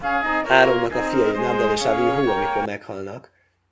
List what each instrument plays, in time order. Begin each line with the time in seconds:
0.00 cello C#4, saxophone C#4, oboe G#4, flute F5
0.22 cello C4, saxophone D#4, flute D#5
0.43 cello A#3, saxophone F4, oboe A#4, flute C#5
0.90 cello C4, saxophone D#4, oboe G#4, flute D#5
1.11 oboe A#4
1.33 cello G#3, saxophone G#4, oboe C5
1.78 cello C#4, oboe C#5, flute F5
2.24 cello A#3, saxophone A#4, flute G5